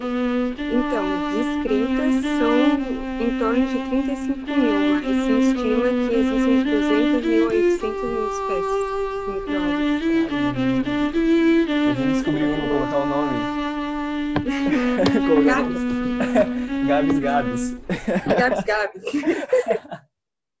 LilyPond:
\new Staff \with { instrumentName = "viola" } { \time 4/4 \tempo 4 = 108 b4 d'2 c'4 | d'4 c'2. | d'4 c'4 b4 c'4 | d'4 e'8 f'8 g'2~ |
g'4 d'4 e'8 d'8 c'8 d'8 | e'4 d'8 c'8 d'2~ | d'2 cis'8 b8 cis'4 | b2 cis'4 b4 | }